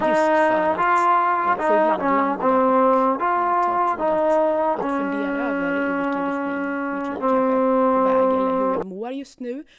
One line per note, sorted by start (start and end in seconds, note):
0.00 0.77 D#4
0.77 1.57 F4
1.58 1.98 D#4
1.98 2.38 C#4
2.41 3.19 C4
3.19 3.98 F4
3.98 4.78 D#4
4.81 7.19 C#4
7.19 8.79 C4